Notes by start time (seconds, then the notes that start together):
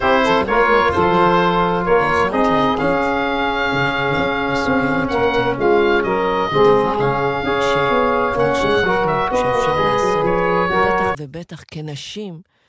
0.00 C4 E4 G4 C5
0.23 A4
0.46 A#3 F4 A#4 C#5
0.91 F3 A4 C5
1.84 A#3 A#4 C#5
2.29 C4 D#4 G#4 D#5
2.78 C#4 F5
3.72 C#3
4.17 C#4
4.65 C4
5.07 A#3 A#4 F#5
5.56 G#3 F4 F5
6.03 F#3 A#4 D#5
6.51 G#3 C4 G#4
6.99 C#3 C#4 F5
7.43 C#4 G#4 C#5
7.89 B3
8.34 A#3 C#4 F#5
8.62 G#3
8.83 F#3 F#4 A#4
9.07 E5
9.30 B3 B4 D#5
9.53 A#3
9.77 G#3 G#4
10.01 F#3
10.22 F3 C#5
10.69 F#3 F#4 A#4